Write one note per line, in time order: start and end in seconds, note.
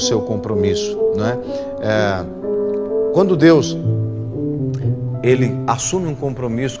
0.00 0.48 B3
0.49 0.96 G#3
0.96 1.20 A3
1.20 1.44 B3
1.46 1.94 C#4
1.95 2.42 F#3
2.42 2.88 G#3
2.88 3.36 A3
3.37 3.82 E3
3.82 4.30 A2
4.34 4.57 D3
4.57 4.81 C3
4.83 5.28 B2
5.28 5.76 C3